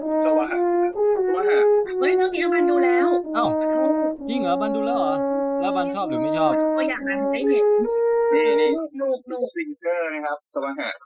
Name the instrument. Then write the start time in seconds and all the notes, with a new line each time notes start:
horn
0.00 D#4
0.47 F4
0.95 G#4
1.16 F#4
1.38 G#4
1.85 F#4
2.32 F4
3.23 D#4
4.18 C#4
6.01 D#4
6.98 C#4
7.39 G#4
7.84 A#4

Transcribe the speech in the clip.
สวะหะเพราะว่าเฮ้ยเรื่องนี้อภันดูแล้วเอ้าปะโทจริงเหรอบันดูแล้วเหรอแล้วบันชอบหรือไม่ชอบดูตัวอย่างหนะผมได้เห็นนี่นี่นูกนูกนูกฟิงเกอร์นะครับสว่างหา